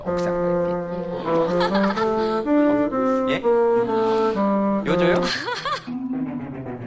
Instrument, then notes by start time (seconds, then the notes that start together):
bassoon
0.05 F3
1.23 E3
1.47 F3
1.69 G3
1.94 A3
2.44 D4
2.90 C4
3.42 A#3
3.86 A3
4.34 G3
4.86 F3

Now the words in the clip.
옥상 달빛. 어, 예? 요조요?